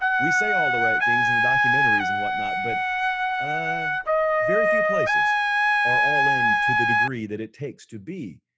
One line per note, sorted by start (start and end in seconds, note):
0.00 1.00 F#5
1.00 1.99 G#5
1.99 4.03 F#5
4.06 5.06 D#5
5.06 7.08 G#5